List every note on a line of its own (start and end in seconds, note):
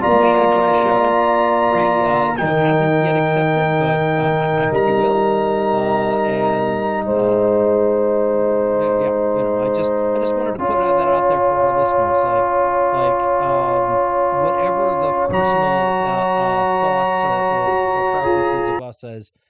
0.00 2.39 A#3
0.00 2.35 F4
0.00 2.37 D5
0.00 2.36 A#5
2.36 4.71 D#3
2.36 10.58 D#4
2.36 7.05 A#4
2.36 4.72 G5
4.71 7.06 G3
4.71 7.04 A#5
7.04 10.58 G#3
7.04 10.58 C5
7.04 15.27 G#5
10.58 15.29 C#4
10.58 15.29 F4
10.58 18.79 C#5
15.29 17.64 F#3
15.29 18.23 F#4
15.29 18.79 A#5
17.65 18.24 F#4
18.23 18.79 F4
18.23 18.79 G#4